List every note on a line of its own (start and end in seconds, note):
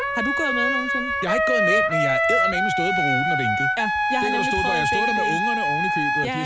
0.00 1.25 C#5
1.27 1.89 D#5
1.90 2.52 E5
2.52 3.77 F#5
3.77 6.25 G#5